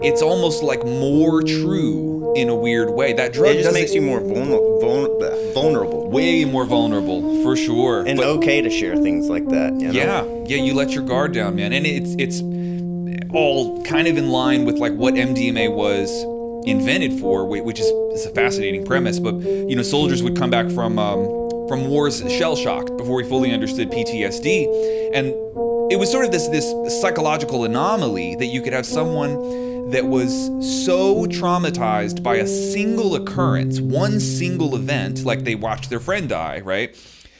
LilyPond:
\new Staff \with { instrumentName = "tuba" } { \time 4/4 \tempo 4 = 54 ais4 dis4 ais4 a8 g8 | a4 ais8 c'8 d'8 dis'8 f'8 e'8 | d'8 c'8 ais8 c'8 f2 | f'8 e'8 d'8 c'8 ais4 c'8 ais8 |
a8 g8 f8 g8 f4 ais4 | b4 c'8 ais8 a4 ais4~ | ais2 b4 c'4 | f4 g4 c2 | }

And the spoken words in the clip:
It's almost like more true in a weird way. That drug It just makes you more vulner- vul- vulnerable. Way more vulnerable for sure. And But- okay to share things like that. You know? yeah, yeah, you let your guard down, man, and it's it's all kind of in line with like what MDMA was invented for, which is, is a fascinating premise. But you know, soldiers would come back from um, from wars shell shocked before we fully understood PTSD, and it was sort of this this psychological anomaly that you could have someone that was so traumatized by a single occurrence, one single event, like they watched their friend die, right?